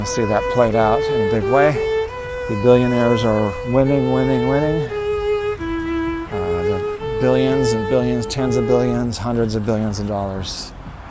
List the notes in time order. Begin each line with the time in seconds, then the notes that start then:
0.00 B4
0.71 A4
1.40 G4
1.73 A4
2.08 B4
3.85 A4
4.88 G#4
5.58 E4
6.30 G#4
6.99 A4
8.35 G#4